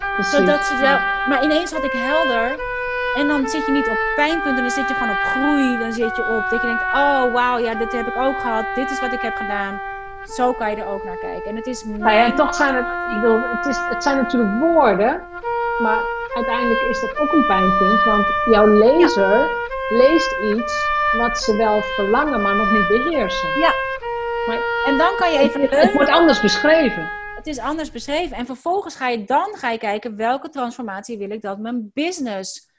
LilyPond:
\new Staff \with { instrumentName = "oboe" } { \time 4/4 \tempo 4 = 70 g'2 c''4 b'4 | a'4 g'2 fis'4~ | fis'4 g'2. | a'2 f'2~ |
f'2 ais'4 c''4 | d''2 ais'4 c''4 | d''4 c''4 d''4 c''4 | ais'2 gis'2 | }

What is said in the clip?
zodat ze wel, Maar ineens had ik helder. En dan zit je niet op pijnpunten, dan zit je gewoon op groei. Dan zit je op dat je denkt: oh wauw, ja, dit heb ik ook gehad. Dit is wat ik heb gedaan. Zo kan je er ook naar kijken. En het is. Nou ja, toch zijn het, ik bedoel, het, is, het zijn natuurlijk woorden, maar uiteindelijk is dat ook een pijnpunt, want jouw lezer leest iets wat ze wel verlangen, maar nog niet beheersen. Ja. Maar en dan kan je even het, het wordt anders beschreven. Het is anders beschreven. En vervolgens ga je dan ga je kijken welke transformatie wil ik dat mijn business